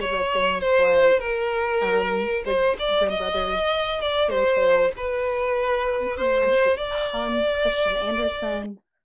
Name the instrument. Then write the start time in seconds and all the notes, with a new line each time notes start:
violin
0.00 C#5
0.60 C5
1.19 A#4
2.45 C5
2.79 D5
3.09 D#5
4.01 D5
4.30 C5
4.97 B4
6.16 C5
6.77 D5